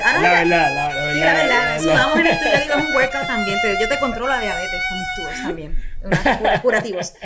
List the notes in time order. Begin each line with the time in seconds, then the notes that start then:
0.00 G#5
0.22 G5
0.44 G#5
0.90 F#5
1.34 F5
1.80 D#5
2.22 G#5
2.68 F#5
3.10 F5
4.23 F#5